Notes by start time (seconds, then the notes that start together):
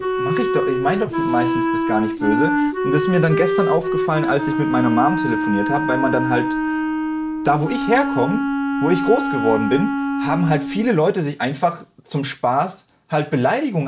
0.00 F#4
1.10 E4
2.17 D4
2.72 F#4
3.26 G4
3.80 F#4
4.11 E4
4.35 D#4
7.61 C#4